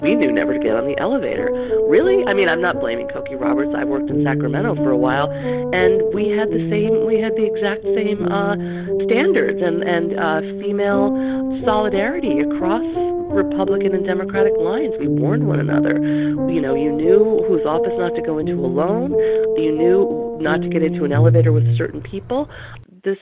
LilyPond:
\new Staff \with { instrumentName = "tuba" } { \time 4/4 \tempo 4 = 88 d'4 cis'4 b8 a8 b4 | cis'4 d'4 d4 d'8 cis'8 | b8 a8 gis8 e8 a4. g8 | f4 g2. |
c'4 b8 cis'8 d'8 e'8 f'8 d'8 | g4 a4 d4 d'4 | c'8 ais8 a4 ais4 f4 | a4 ais4 f4 ais,4 | }